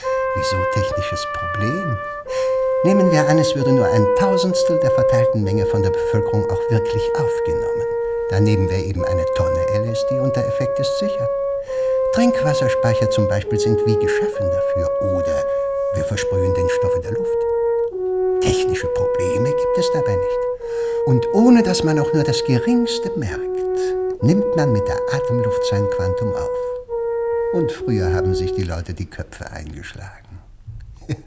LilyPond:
\new Staff \with { instrumentName = "horn" } { \time 4/4 \tempo 4 = 67 c''4 d''4. c''4. | b'4 c''4 ais'2~ | ais'2 c''4 cis''4~ | cis''4 c''2 gis'4 |
cis''2 b'4 ais'4 | fis'4 b'2 ais'4~ | ais'2 fis'4 b'4~ | b'2 ais'4 fis'4 | }